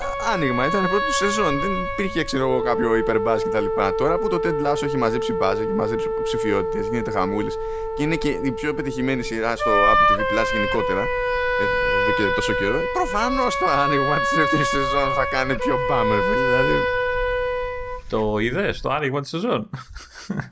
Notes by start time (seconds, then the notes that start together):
0.00 C#5
2.39 A4
9.58 D5
10.18 C5
10.77 B4
13.18 C#5
15.59 B4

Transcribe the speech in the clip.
άνοιγμα, ήταν πρώτο του σεζόν. Δεν υπήρχε ξέρω, κάποιο υπερμπάζ κτλ. Τώρα που το Ted Lasso έχει μαζέψει μπάζ, έχει μαζέψει ψηφιότητες, γίνεται χαμούλης και είναι και η πιο πετυχημένη σειρά στο Apple TV Plus γενικότερα εδώ και τόσο καιρό. Προφανώς το άνοιγμα της δεύτερης σεζόν θα κάνει πιο μπάμερ, Δηλαδή το είδες το άνοιγμα τη σεζόν;